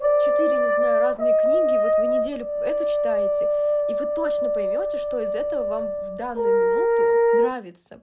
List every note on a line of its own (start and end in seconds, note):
0.00 1.15 D5
1.18 2.32 D#5
2.32 6.35 D5
6.35 7.51 A#4